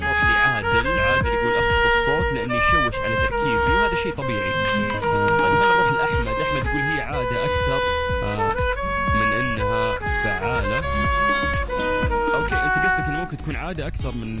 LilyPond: \new Staff \with { instrumentName = "oboe" } { \time 4/4 \tempo 4 = 144 gis'4. ais'8 c''4 ais'4~ | ais'2 d''4 c''4 | ais'2 c''2 | ais'2. c''4 |
gis'4 b'2. | a'8 b'8 cis''2 b'4 | gis'4 ais'8 c''8 cis''2 | b'4 ais'4 fis'2 | }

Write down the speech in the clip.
نروح لعادل. عادل يقول أخفض الصوت لأني يشوش على تركيزي وهذا شيء طبيعي. طيب خلنا نروح لأحمد. أحمد يقول هي عادة أكثر آه، من أنها فعالة. Okay أنت قصدك إنه ممكن تكون عادة أكثر من